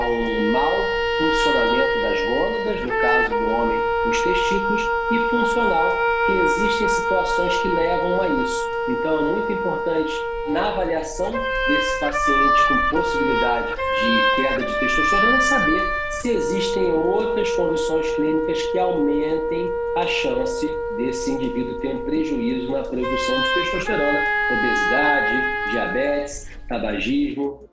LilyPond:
\new Staff \with { instrumentName = "oboe" } { \time 4/4 \tempo 4 = 73 ais'2.~ ais'8 a'8 | ais'1~ | ais'1~ | ais'4.~ ais'16 c''4 d''4 ais'16~ |
ais'8. c''4 d''2 ais'16~ | ais'1~ | ais'1 | c''4 gis'2. | }